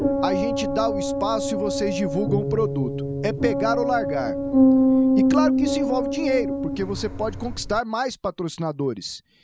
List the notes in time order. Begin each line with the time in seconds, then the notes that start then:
0.00 C#4
2.26 C#3
3.40 C#4
4.52 C4
5.61 C#4